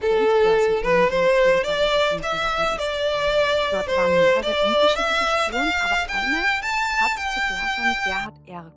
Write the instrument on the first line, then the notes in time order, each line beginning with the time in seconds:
violin
0.01 A4
0.83 B4
1.09 C5
1.63 D5
2.22 E5
2.77 D5
3.87 C5
4.42 D5
4.95 E5
5.52 F5
6.08 G5
6.62 A5
7.16 G5